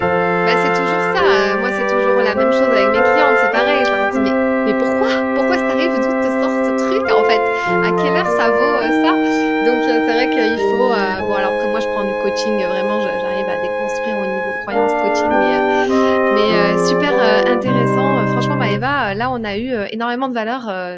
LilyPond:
<<
  \new Staff \with { instrumentName = "trumpet" } { \time 4/4 \tempo 4 = 102 f''2 d''2 | e''4 f''4 g''4 e''4~ | e''1 | f''4. dis''8 d''4 g''4~ |
g''2 ais''4 gis''4~ | gis''1~ | gis''4 f''4 g''4 dis''4 | d''2 c''2 | }
  \new Staff \with { instrumentName = "horn" } { \time 4/4 c''2. b'4 | c''2 d''4 c''4~ | c''1~ | c''4 a'4 ais'2~ |
ais'2. c''4~ | c''1~ | c''4 ais'8 gis'8 g'2 | gis'4 g'8 f'8 dis'2 | }
  \new Staff \with { instrumentName = "trombone" } { \time 4/4 a'2 g'2~ | g'4 a'4 g'2~ | g'1 | f'2. dis'4~ |
dis'1~ | dis'1~ | dis'4 d'2 c'4~ | c'4 b4 g2 | }
  \new Staff \with { instrumentName = "tuba" } { \time 4/4 f2 g2 | c'4 b8 a8 b4 c'4~ | c'1 | a4 f4 ais4 dis'4~ |
dis'2 g4 gis4~ | gis1~ | gis4 ais4 b4 c'4 | f4 g4 c2 | }
>>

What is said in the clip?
bah, c'est toujours ça. Euh, moi, c'est toujours la même chose avec mes clientes. C'est pareil. Je leur dis, mais mais pourquoi? Pourquoi ça t'arrive D'où te sort ce truc en fait? À quelle heure ça vaut euh, ça? Donc euh, c'est vrai qu'il faut. Euh, bon alors après moi je prends du coaching vraiment, j'arrive à déconstruire au niveau croyance coaching, mais mais super intéressant. Franchement Maëva, là on a eu énormément de valeur